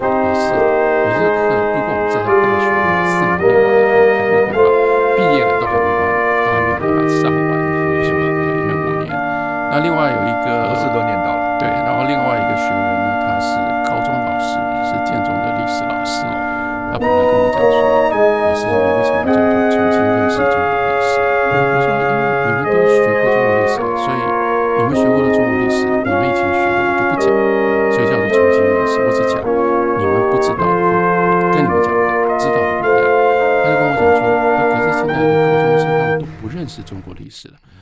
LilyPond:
<<
  \new Staff \with { instrumentName = "trumpet" } { \time 4/4 \tempo 4 = 53 c''2 d''4 dis''4 | f''4 d''4 dis''2 | f''1~ | f''2. ais''4 |
gis''4 fis''4 f''2 | dis''4 cis''4 dis''4 f''4 | dis''2 cis''4 c''4 | d''8 dis''8 f''2 g''4 | }
  \new Staff \with { instrumentName = "horn" } { \time 4/4 g'4 gis'2 ais'4 | c''4 ais'2.~ | ais'1~ | ais'2. b'8 cis''8 |
dis''8 cis''8 dis''4 cis''2 | c''4 ais'4 gis'8 fis'8 f'4 | ais'4 c''4 f'8 g'8 a'4 | ais'4 c''4 ais'2 | }
  \new Staff \with { instrumentName = "trombone" } { \time 4/4 dis'2 f'4 ais4 | f'2 g'2 | d'1~ | d'2. dis'4~ |
dis'4 gis'2.~ | gis'8 fis'8 f'4 dis'4 cis'4~ | cis'4 c'4 cis'8 dis'8 f'4~ | f'4. dis'8 d'4 ais4 | }
  \new Staff \with { instrumentName = "tuba" } { \time 4/4 c'8 ais8 gis4 g8 f8 g4 | a4 ais4 dis2 | ais1~ | ais2. b8 ais8 |
gis8 ais8 c'4 cis'4 cis4 | gis4 ais4 c'4 cis'4 | g4 a4 ais4 f4 | ais4 a4 ais4 dis4 | }
>>